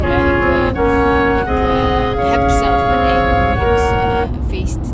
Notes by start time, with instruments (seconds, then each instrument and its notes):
0.00 bassoon C#4, clarinet F4, oboe G#4, flute C#5
0.39 bassoon C4
0.72 bassoon A#3, clarinet C#4, oboe C#5, flute F#5
1.45 bassoon C4, clarinet G#4, oboe D#5
2.13 bassoon C#4, oboe C#5, flute F5
2.87 bassoon C4
3.54 bassoon A#3, clarinet A#4, flute F#5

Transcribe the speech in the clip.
Hè. Ik ik uh, heb zelf mijn eigen huwelijksfeest